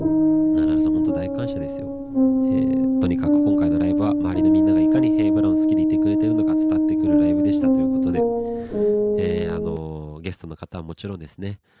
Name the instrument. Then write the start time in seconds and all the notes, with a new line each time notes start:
tuba
0.00 D#4
1.06 C#4
2.14 C4
3.23 D4
4.33 D#4
7.06 D4
7.60 C4
8.14 A#3
8.72 G#3